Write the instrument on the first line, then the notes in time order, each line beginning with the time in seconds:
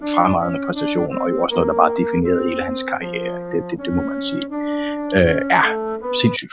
bassoon
0.00 D4
0.38 C#4
0.74 D4
1.09 C4
1.49 A#3
2.23 C4
3.00 F3
3.77 C#4
4.49 D4
5.23 C#4
5.61 A3
6.00 B3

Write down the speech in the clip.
fremragende præstation, og jo også noget, der bare definerede hele hans karriere. Det, det, det må man sige. Øh, ja, sindssygt